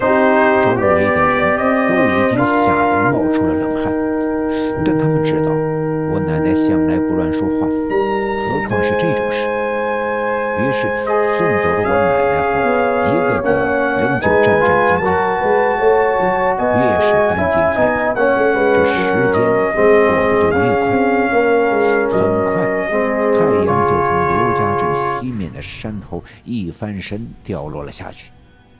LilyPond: <<
  \new Staff \with { instrumentName = "trumpet" } { \time 4/4 \tempo 4 = 76 c''4 d''4 dis''4 f''4 | g''1~ | g''2 ais''4 gis''4~ | gis''2 dis''4 f''4~ |
f''4 fis''4 gis''4 a''4~ | a''4 gis''2 fis''4~ | fis''8 dis''4. f''2 | dis''2 cis''2 | }
  \new Staff \with { instrumentName = "horn" } { \time 4/4 g'4 d''4. c''8 ais'4~ | ais'1~ | ais'2. c''4~ | c''2. cis''4~ |
cis''2 b'4 ais'8 b'8 | cis''4 dis''4 e''8 dis''8 cis''8 b'8 | ais'4 gis'2 ais'4~ | ais'4 gis'2. | }
  \new Staff \with { instrumentName = "trombone" } { \time 4/4 dis'4 g'2 f'4 | dis'1~ | dis'1~ | dis'2 gis'2~ |
gis'4 cis'4 dis'8 f'8 fis'4~ | fis'2 e'8 dis'8 cis'4~ | cis'4 c'4 cis'2~ | cis'4 c'4 f'2 | }
  \new Staff \with { instrumentName = "tuba" } { \time 4/4 c'4 b4 c'4 d'4 | dis'2 dis2 | dis'2 g4 gis4~ | gis2. cis'4 |
b4 ais4 gis4 fis8 gis8 | a8 fis8 b8 gis8 cis'8 b8 ais16 a16 gis8 | fis4 gis4 cis'8 c'8 ais8 gis8 | fis4 gis4 cis2 | }
>>